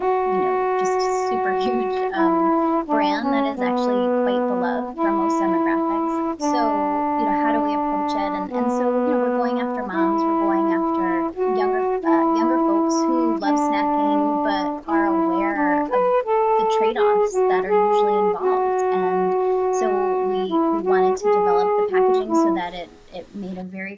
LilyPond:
\new Staff \with { instrumentName = "saxophone" } { \time 4/4 \tempo 4 = 85 fis'2. e'4 | d'8 cis'8 b2 e'4~ | e'4 d'2. | b2 e'2 |
fis'4 e'2 d'4~ | d'4 e'4 d'8 b'8 a'4 | gis'8 fis'8 gis'4 fis'2~ | fis'4 e'8 fis'8 gis'4 fis'8 e'8 | }